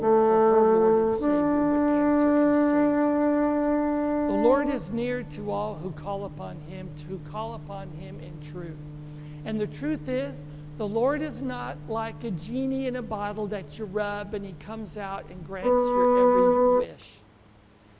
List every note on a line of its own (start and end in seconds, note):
0.00 1.19 A3
1.19 4.78 D4
4.78 15.58 D3
15.62 16.82 B3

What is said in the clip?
for her Lord and Savior would answer and save her. The Lord is near to all who call upon Him, to call upon Him in truth. And the truth is, the Lord is not like a genie in a bottle that you rub and he comes out and grants your every wish.